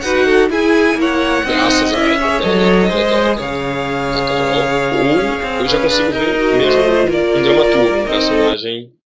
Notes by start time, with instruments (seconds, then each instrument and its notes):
0.00 cello D#4, viola F#4, violin B4 F#5
0.24 violin A4
0.49 viola E4, cello E4, violin G#4 G#5
0.94 cello A#3, violin C#5
1.01 violin F#5
1.43 cello C4, viola D#4, violin D#5
1.93 cello C#4, viola E4, violin E5
2.19 viola G#4, violin C#5
2.42 cello F#3, viola A4, violin D#5
2.88 cello G#3, viola G#4, violin C5
3.36 cello C#3, violin C#5 F5
5.17 cello C#4
5.42 cello C4
5.66 cello C#4, violin B4
5.89 cello D4
6.11 cello D#4, violin A#4 D#5
6.38 viola F#4
6.59 cello A3, violin C5
6.85 viola F4
7.08 cello A#3, violin A#4 D5
8.06 cello C4, viola D#4, violin D#5
8.31 violin A4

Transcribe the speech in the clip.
Sim. Graças àquela leitura da, da, da, Carol. Ou eu já consigo ver mesmo um, um dramaturgo, um personagem